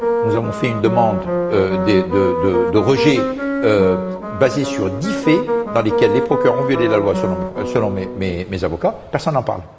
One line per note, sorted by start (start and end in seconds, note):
0.00 0.40 A#3
0.40 0.82 G#3
0.84 1.24 F#3
1.24 1.66 F3
1.69 2.08 F#3
2.08 2.50 B3
2.52 2.73 A#3
2.73 2.94 G#3
2.94 3.14 A#3
3.14 3.35 C4
3.35 3.77 C#4
3.77 4.19 F#3
4.20 4.59 G#3
4.59 5.01 C#3
5.02 5.22 C#4
5.22 5.43 B3
5.46 5.64 A#3
5.64 5.85 G#3
5.88 6.28 A#3
6.28 6.70 B3
6.72 7.11 E3
7.11 7.52 F#3
7.52 8.36 B2